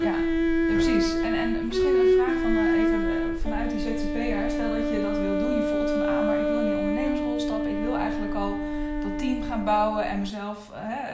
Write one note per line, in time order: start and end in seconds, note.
0.00 1.70 E4
1.71 2.26 F#4
2.26 3.41 E4
3.44 10.30 D4